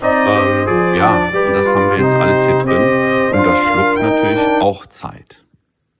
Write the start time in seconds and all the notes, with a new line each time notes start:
0.01 C4 D#4 D5 D#5
0.30 G4 C5
0.66 F3 G#4 D5
0.98 D4
1.32 G3 G4 B4
1.65 F4
1.97 C3 D#4 G4 C5
2.62 C4 G4 C5 D#5
3.31 D4 F5
3.37 F4
3.66 A#4
3.96 D#4 G5
4.35 D4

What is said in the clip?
Ähm, ja, und das haben wir jetzt alles hier drin. Und das schluckt natürlich auch Zeit.